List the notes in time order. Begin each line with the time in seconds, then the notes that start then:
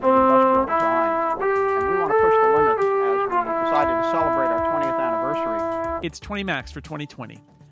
0.02 C4
0.67 E4
1.40 G4
2.08 A4
2.77 G4
3.29 F4
3.45 E4